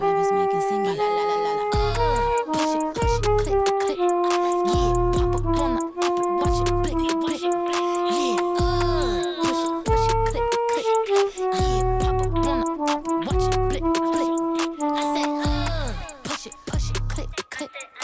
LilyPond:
\new Staff \with { instrumentName = "saxophone" } { \time 4/4 \tempo 4 = 122 g'2 gis'2 | ais'4 dis'4 ais'8 gis'8 g'4 | f'2. e'4 | f'2 e'4 f'4~ |
f'2. e'4 | a'4 ais'4 a'8 g'8 fis'4~ | fis'4 e'4 d'8 e'8 fis'4 | e'2 d'2 | }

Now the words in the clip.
Rappers making singing. La, la, la, la, la, la. Uh, push it, push it, click, click. Yeah, pop up on the up it, watch it, blick, blick. Yeah, uh, push it, push it, click, click. Yeah, pop up on the up watch it, blick, blick. I said, uh, push it, push it, click, click.